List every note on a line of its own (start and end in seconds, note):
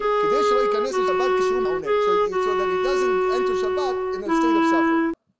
0.00 0.89 G#4
0.89 1.81 F#4
1.83 2.29 G#4
2.29 4.23 F#4
4.25 5.14 E4